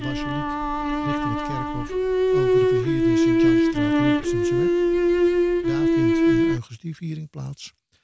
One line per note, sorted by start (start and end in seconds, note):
0.00 1.87 D4
1.89 2.83 F#4
2.85 3.74 E4
3.74 4.21 D4
4.24 5.63 F4
5.63 6.57 E4